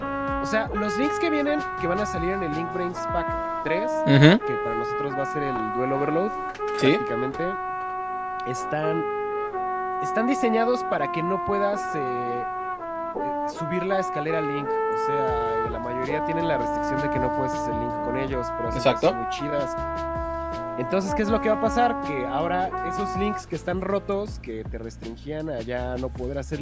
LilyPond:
\new Staff \with { instrumentName = "trombone" } { \time 4/4 \tempo 4 = 82 cis'4 gis'4 fis'2 | e'4 dis'4 gis'4 fis'4~ | fis'4 gis'4 fis'2 | gis'4 fis'2 f'4 |
fis'4. e'8 d'8 e'8 fis'8 gis'8 | a'4. e'8 d'2~ | d'4 e'4 fis'8 e'4.~ | e'8. d'16 cis'2 fis'4 | }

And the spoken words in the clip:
o sea, los links que vienen, que van a salir en el Link Brains Pack 3, que para nosotros va a ser el Duel Overload, prácticamente, están, están diseñados para que no puedas eh, eh, subir la escalera Link. O sea, la mayoría tienen la restricción de que no puedes hacer Link con ellos, pero son muy chidas. Entonces, ¿qué es lo que va a pasar? Que ahora esos links que están rotos, que te restringían a ya no poder hacer